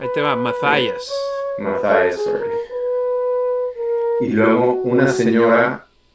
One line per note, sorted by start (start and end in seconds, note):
0.01 1.07 B4
1.07 1.61 C#5
1.62 1.88 B4
1.89 2.15 A4
2.15 2.39 G#4
2.39 2.65 A#4
2.69 3.75 B4
3.75 4.29 A#4
4.30 5.36 F#4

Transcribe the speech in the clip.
Ahí te va, Matthias. Matthias Furley. Y luego una señora